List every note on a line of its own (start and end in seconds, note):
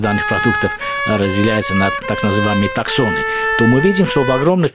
0.03 0.79 G#4
0.79 1.20 C#5
1.22 1.60 C5
1.60 2.01 C#5
2.02 2.83 C5
2.86 4.04 A4
4.04 4.44 B4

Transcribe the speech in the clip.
данных продуктов разделяется на так называемые таксоны, то мы видим, что в огромных